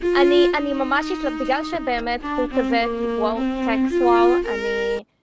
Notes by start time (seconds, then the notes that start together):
0.02 F4
0.54 D#4
2.22 D4
2.51 C4
2.80 A#3
3.35 C4
3.90 F4
4.44 A#4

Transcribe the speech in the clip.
אני, אני ממש, התל... בגלל שבאמת הוא כזה וול, טקסט וול, אני